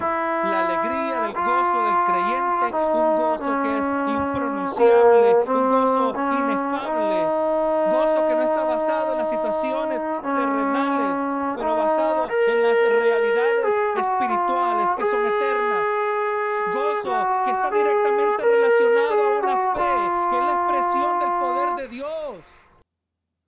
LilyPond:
\new Staff \with { instrumentName = "trombone" } { \time 4/4 \tempo 4 = 88 e'2 f'2 | dis'4 cis'2 ais4 | c'4 cis'4 dis'2~ | dis'2. cis'4~ |
cis'4 dis'4 ais'2 | gis'8 fis'8 f'4 gis'2~ | gis'4 fis'4 gis'4 ais'4 | gis'8 fis'8 f'2. | }